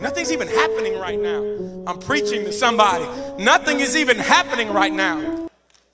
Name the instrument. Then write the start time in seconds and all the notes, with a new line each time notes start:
tuba
0.00 C#4
0.23 B3
0.48 A3
1.06 G#3
1.56 F#3
2.08 G#3
2.62 A#3
2.90 B3
3.14 C#4
3.65 B3
4.15 C#4
4.69 D#4
5.23 E4